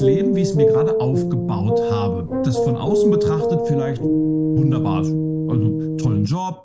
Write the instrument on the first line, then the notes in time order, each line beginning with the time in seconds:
tuba
0.00 G3
0.55 A3
1.11 F3
1.67 A#3
2.30 C4
2.54 A#3
2.85 G#3
3.39 A#3
4.00 D#3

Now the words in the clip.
Leben, wie ich es mir gerade aufgebaut habe, das von außen betrachtet vielleicht wunderbar. Also tollen Job,